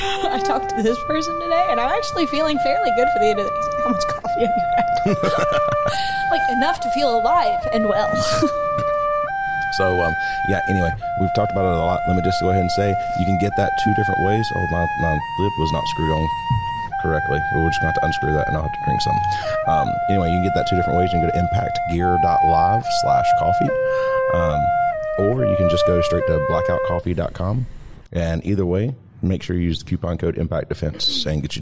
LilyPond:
\new Staff \with { instrumentName = "flute" } { \time 4/4 \tempo 4 = 71 g'4 d''2 f''4 | d''4 f''4 d''4 g''4 | f''4 dis''4 d''4 g''4~ | g''4 f''2. |
g''4 gis''4 ais''2 | g''2 gis''4 dis''16 g''16 f''8~ | f''2 g''4 f''4 | c''4 f''8 dis''8 d''4 c''4 | }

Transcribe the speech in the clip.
I talked to this person today, and I'm actually feeling fairly good for the end of the day. He's like, How much coffee have you had? like enough to feel alive and well. So, um, yeah, anyway, we've talked about it a lot. Let me just go ahead and say you can get that two different ways. Oh, my, my lid was not screwed on correctly. But we're just going to have to unscrew that and I'll have to drink some. Um, anyway, you can get that two different ways. You can go to impactgear.live slash coffee. Um, or you can just go straight to blackoutcoffee.com. And either way, make sure you use the coupon code impact defense and get you